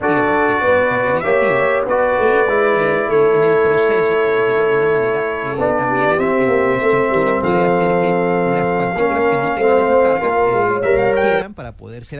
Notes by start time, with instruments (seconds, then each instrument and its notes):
0.00 tuba D4, trombone F#4, horn A4, trumpet D5
0.60 tuba B3, horn B4
1.19 tuba A#3, trombone G4, horn C#5, trumpet E5
1.85 tuba B3, trombone F#4, horn B4, trumpet D5
2.18 tuba A3
2.46 tuba G#3, trombone E4
3.07 tuba A3, horn A4, trumpet C#5
5.57 tuba B3, trombone D4, trumpet D5
5.88 horn G4
6.16 trombone C4, tuba C4, trumpet E5
6.47 tuba A#3
6.79 tuba A3, horn C5
7.10 tuba G3, horn A#4
7.40 tuba F3, horn A4, trumpet F5
8.94 tuba A#3, trombone C#4, horn A#4
9.56 tuba A3, trombone C4, horn C5
10.19 tuba A#3, trombone F4, horn A#4
10.52 tuba G#3
10.67 horn C#5
10.82 tuba G3, trombone A#4, trumpet E5
10.97 trumpet F5
11.16 trumpet G5